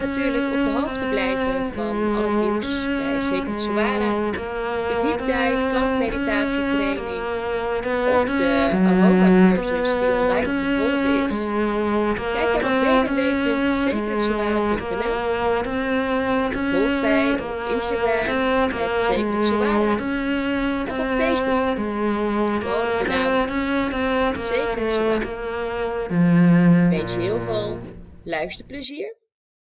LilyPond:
\new Staff \with { instrumentName = "cello" } { \time 4/4 \tempo 4 = 69 cis'4 c'4 gis4 cis'4 | gis4 ais4 c'4 cis'4 | ais4 b8 cis'8 fis4 b4 | cis'4 gis4 ais8 c'8 cis'4 |
gis4 ais4 c'4 cis'4 | ais4 c'8 ais8 gis4 cis'4 | c'4 gis4 ais8 c'8 cis'8 c'8 | ais8 a8 ais4 f4 ais,4 | }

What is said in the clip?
natuurlijk op de hoogte blijven van al het nieuws bij Secret Suara, de deep dive klankmeditatietraining of de aromacursus die online te volgen is, kijk dan op www.secretsuara.nl. Volg mij op Instagram, @secretsuara of op Facebook. Gewoon op de naam Secret Suara. Ik wens je heel veel luisterplezier